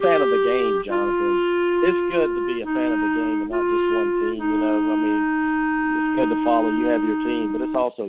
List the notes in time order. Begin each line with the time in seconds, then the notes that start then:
0.00 G4
0.89 F4
2.62 D#4
3.49 F4
4.36 D#4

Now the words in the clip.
fan of the game, Jonathan, it's good to be a fan of the game and not just one team. You know, I mean, it's good to follow. You have your team, but it's also